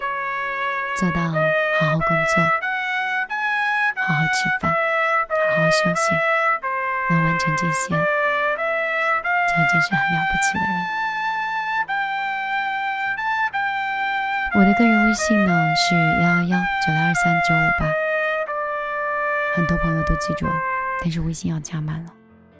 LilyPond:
\new Staff \with { instrumentName = "trumpet" } { \time 4/4 \tempo 4 = 91 cis''2 dis''4 e''4 | fis''4 gis''4 fis''4 e''4 | dis''4 e''4 c''2 | d''4 e''4 f''4 g''4 |
a''2 g''2 | a''8 g''4. f''4 dis''8 f''8~ | f''4 g''4 f''4 dis''4 | d''2. c''4 | }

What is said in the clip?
做到好好工作、好好吃饭、好好休息，能完成这些，就已经是很了不起的人了。我的个人微信呢是幺幺幺九六二三九五八。很多朋友都记住了，但是微信要加满了，